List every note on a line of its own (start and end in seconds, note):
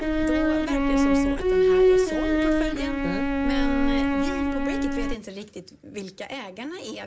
0.00 0.67 D#4
0.67 1.36 C#4
1.39 2.06 F#4
2.06 2.75 D#4
2.76 5.15 C#4